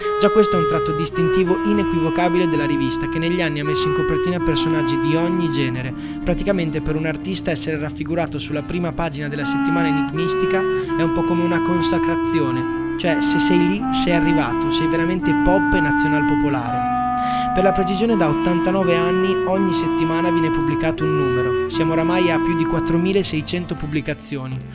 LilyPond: \new Staff \with { instrumentName = "clarinet" } { \time 4/4 \tempo 4 = 83 gis'4. fis'8 e'2~ | e'4 fis'4 e'2 | d'1~ | d'4 cis'4 fis'4 e'4~ |
e'2 d'4 c'8 d'8 | e'4 d'2 b4~ | b4 e'4 fis'4 e'4~ | e'4 fis'4 e'2 | }